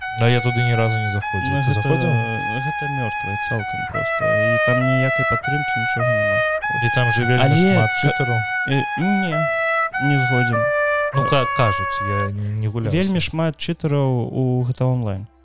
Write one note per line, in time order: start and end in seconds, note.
0.00 1.20 F#5
1.21 3.59 G#5
3.59 3.89 F#5
3.93 4.20 E5
4.20 4.80 D#5
4.80 5.40 E5
5.42 5.99 F#5
5.99 6.59 D#5
6.61 7.21 G#5
7.21 8.70 F#5
8.70 9.00 G#5
9.00 9.30 F#5
9.31 9.91 E5
9.92 10.52 F#5
10.52 11.12 D5
11.12 12.32 C#5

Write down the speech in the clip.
Да я туды ні разу не заходзіў ну, заходзіў гэта мёртвая цалкам просто. І там ніякай падтрымкі нічога няма і там жыве шмат чытару не не згодзін ну как кажуць я не, не гуляю вельмі шмат чытараў у гэта онлайн